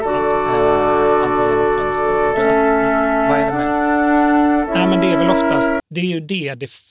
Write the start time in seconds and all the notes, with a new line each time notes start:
0.00 D3 F#4 A4 D5
2.34 A3 C#4 E5
3.49 D4 F#5
4.66 C#4 E4 E5
5.24 A#4